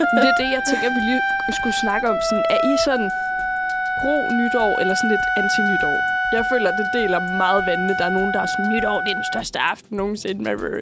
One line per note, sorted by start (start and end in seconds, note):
0.00 0.40 F5
0.40 2.04 G5
2.05 2.87 E5
2.88 9.43 F#5